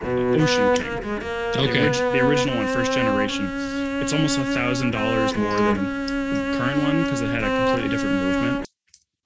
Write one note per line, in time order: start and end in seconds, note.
0.03 0.39 B2
0.39 0.80 B3
0.82 1.02 A#3
1.03 1.21 G#3
1.21 1.62 A#3
1.66 2.48 B3
2.48 3.28 C4
3.28 4.93 C#4
4.93 5.34 C4
5.35 5.75 G#3
5.75 7.40 C#4
7.40 7.79 C4
7.79 8.61 C#4